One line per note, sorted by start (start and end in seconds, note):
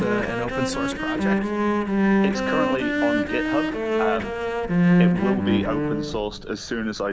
0.00 0.23 G#3
0.24 0.48 A#3
0.49 0.72 C4
0.72 0.95 C#4
0.96 1.18 D#4
1.18 1.41 G3
1.41 1.86 G#3
1.86 2.33 G3
2.34 2.79 C4
2.79 3.26 D4
3.27 3.72 D#4
3.72 4.19 A3
4.22 4.68 A#3
4.68 5.15 F3
5.18 5.38 G3
5.38 5.61 G2
5.65 6.12 D3